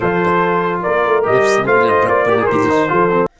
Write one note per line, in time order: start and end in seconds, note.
0.00 0.84 F3
0.00 1.23 F4
0.00 0.82 A4
0.00 0.81 C5
0.82 1.05 A#3
0.82 1.64 A#4
0.82 1.24 D5
1.05 1.25 A3
1.23 1.65 G3
1.23 1.64 G4
1.23 1.66 D#5
1.64 2.06 A3
1.64 2.28 F4
1.64 2.26 C5
1.64 1.87 F5
1.87 2.08 D#5
2.07 2.48 A#3
2.07 2.46 D5
2.27 2.38 G4
2.27 2.89 A#4
2.40 2.50 G#4
2.46 2.89 D#3
2.46 2.69 G4
2.46 3.26 C5
2.69 2.88 D#4
2.88 3.26 F3
2.88 3.09 F4
2.88 3.26 A4
3.10 3.26 C4